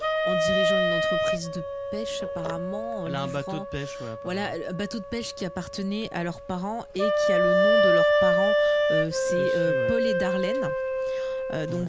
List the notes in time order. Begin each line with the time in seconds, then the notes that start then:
0.00 D#5
1.37 C#5
6.98 D5
9.07 C5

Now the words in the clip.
en dirigeant une entreprise de pêche apparemment. en Elle a un bateau de pêche, ouais. voilà, un bateau de pêche qui appartenait à leurs parents et qui a le nom de leurs parents, euh, c'est euh, ouais. Paul et Darlene. Euh, donc Ouais.